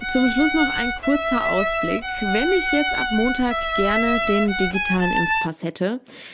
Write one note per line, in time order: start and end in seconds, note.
0.00 0.99 F#5
1.02 2.01 E5
2.01 3.50 F#5
3.50 4.47 E5
4.47 4.72 F#5
4.73 4.98 G#5
4.99 5.47 A5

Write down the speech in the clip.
Zum Schluss noch ein kurzer Ausblick. Wenn ich jetzt ab Montag gerne den digitalen Impfpass hätte,